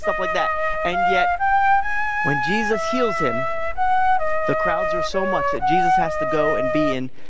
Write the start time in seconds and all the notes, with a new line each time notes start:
0.02 D#5
0.91 F5
1.38 G5
1.81 G#5
2.72 E5
3.75 F#5
4.18 D#5
5.12 C#5
5.59 F#5
6.03 D#5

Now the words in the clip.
stuff like that. And yet when Jesus heals him, the crowds are so much that Jesus has to go and be in